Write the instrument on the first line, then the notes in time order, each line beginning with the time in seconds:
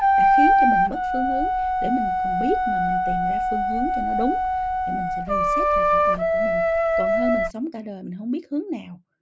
flute
0.00 G5
0.88 F#5
5.27 D5
6.18 E5